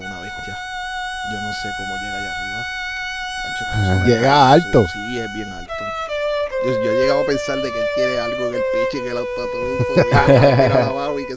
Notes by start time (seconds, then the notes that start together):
0.00 F#5
5.68 E5
6.08 D5
6.50 C5
7.30 D5
8.52 C5
8.92 B4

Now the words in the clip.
es una bestia. Yo no sé cómo llega allá arriba. Llega alto. Sí, es bien alto. Yo, yo he llegado a pensar de que él tiene algo en el pitch y que el tira abajo y que